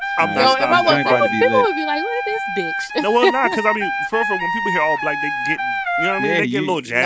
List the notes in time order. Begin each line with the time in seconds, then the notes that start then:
0.00 G5
2.89 G#5
3.20 A#5
3.79 G5
4.11 G#5
4.40 A#5
4.98 G#5
5.57 G5
5.85 F5
6.12 G#5